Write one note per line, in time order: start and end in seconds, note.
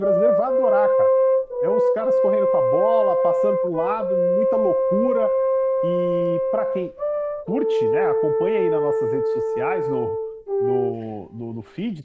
0.00 0.45 D5
0.45 1.45 C5
1.50 1.97 B4
1.97 3.72 C5
3.72 3.97 B4
3.99 6.97 C5
6.97 7.46 D5
7.46 10.46 A4
10.46 10.96 G4